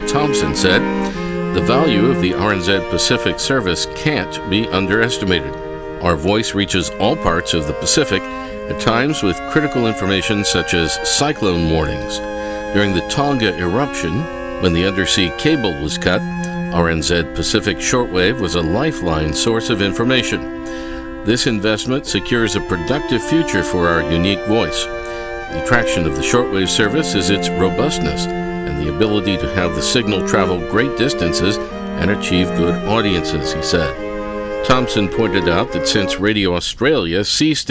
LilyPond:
<<
  \new Staff \with { instrumentName = "violin" } { \time 4/4 \tempo 4 = 53 gis'8 ais'8 c''4 d''4 dis''4~ | dis''1 | f''4 g''4 gis''2~ | gis''4 g''4 gis''4 g''4~ |
g''2.~ g''8 a''8~ | a''4. g''2 f''8~ | f''4. d''4 dis''8 d''4 | dis''4. cis''8 c''4 ais'8 c''16 cis''16 | }
  \new Staff \with { instrumentName = "violin" } { \time 4/4 dis'4 gis'4 ais'2~ | ais'2 c''2 | cis''2 c''2 | cis''2 c''2~ |
c''1~ | c''8 d''2 c''8 g'8 a'8~ | a'4. ais'2~ ais'8~ | ais'8 gis'8 g'4 gis'2 | }
  \new Staff \with { instrumentName = "viola" } { \time 4/4 c'4 f'2 g'4~ | g'2 gis'2~ | gis'4 ais'4 dis'2 | f'2. e'4~ |
e'2.~ e'8 f'8~ | f'2~ f'8 e'4 c'8~ | c'8 f'2 g'8 f'4 | ais4 dis'2 f'8 cis'8 | }
  \new Staff \with { instrumentName = "cello" } { \time 4/4 gis8 g8 f4 ais4 dis4~ | dis2 gis8 ais8 c'8 gis8 | cis'4 ais4 gis2 | cis'8 c'8 ais4 f4 c'4~ |
c'2.~ c'8 f'8 | e'8 d'8 c'8 ais4 c'4 f8~ | f4. ais8 gis8 g8 ais8 gis8 | g8 f8 dis4 gis8 ais8 cis'8 ais8 | }
>>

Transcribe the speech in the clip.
Thompson said, The value of the RNZ Pacific service can't be underestimated. Our voice reaches all parts of the Pacific, at times with critical information such as cyclone warnings. During the Tonga eruption, when the undersea cable was cut, RNZ Pacific Shortwave was a lifeline source of information. This investment secures a productive future for our unique voice. The attraction of the shortwave service is its robustness and the ability to have the signal travel great distances and achieve good audiences, he said. Thompson pointed out that since Radio Australia ceased